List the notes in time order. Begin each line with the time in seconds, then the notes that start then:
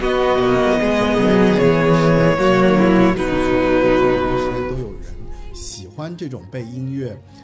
0.00 B3 F#4 D#5
0.38 A#3
0.80 G#3 G#4
1.18 F#3
1.57 E3 C#5
2.37 F#3 A#3 F#4
2.78 E4
3.14 B2 F#3 D#4 B4